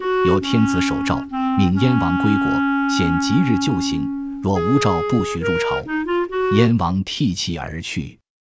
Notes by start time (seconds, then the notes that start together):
0.00 F#4
0.40 C#4
1.30 C4
1.72 C#4
4.52 G#4
5.40 A#4
5.85 D#4
6.05 F4
6.28 F#4